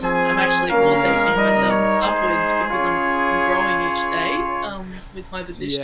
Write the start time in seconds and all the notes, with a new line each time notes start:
0.00 F3 C4 G#4 G#5
0.67 A#3 C#4 A#4 F5
1.03 G#3
1.34 G3 D#4 D#5
1.70 C#5
2.01 G#3 G#4 C5
2.69 C#3 F4 C#5